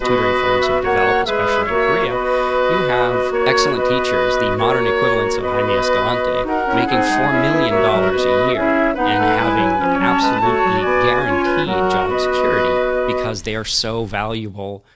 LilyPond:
<<
  \new Staff \with { instrumentName = "flute" } { \time 4/4 \tempo 4 = 144 dis''4. e''8 fis''4 e''4~ | e''4 dis''2. | cis''4 dis''2 cis''4~ | cis''4 dis''2~ dis''8 fis''8~ |
fis''4. e''2 dis''8~ | dis''8 e''4 fis''4 gis''4. | a''2 gis''2 | fis''4 dis''2. | }
  \new Staff \with { instrumentName = "oboe" } { \time 4/4 b'2 cis''4 b'4 | cis''4 b'2. | cis''4 b'2 cis''4~ | cis''4 b'2~ b'8 ais'8~ |
ais'8 gis'2 cis''8 ais'8 b'8~ | b'8 gis'4 b'2~ b'16 cis''16~ | cis''8 b'8 cis''4 d''4 cis''8 b'8 | ais'4 b'2. | }
  \new Staff \with { instrumentName = "clarinet" } { \time 4/4 fis'2. gis'4 | fis'1~ | fis'1~ | fis'1 |
e'8 dis'4 e'4 fis'4.~ | fis'8 e'4 dis'4 e'4 cis'8~ | cis'4 fis'2 f'4 | fis'1 | }
  \new Staff \with { instrumentName = "bassoon" } { \time 4/4 b,4 b4 ais4 gis4 | ais4 b2. | ais4 b2 ais4~ | ais4 b2~ b8 dis'8 |
cis'8 c'8 gis8 cis'8 b8 ais8 fis8 b8~ | b8 cis'4 b8 a8 gis8 fis8 f8 | fis8 gis8 a8 fis8 b4 cis'4 | fis4 b2. | }
>>